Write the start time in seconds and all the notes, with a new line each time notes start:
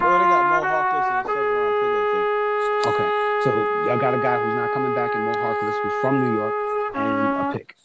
0.00 F4
0.62 F#4
1.27 G#4
6.93 C#4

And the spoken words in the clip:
Well, they got Mo Harkless in the second round pick, I think. Okay, so y'all got a guy who's not coming back in Mo Harkless, who's from New York, and a pick.